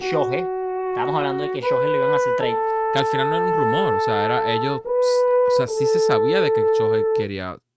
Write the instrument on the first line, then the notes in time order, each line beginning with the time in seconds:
horn
0.00 F#4
1.61 B4
2.40 A4
4.85 B4
5.66 A4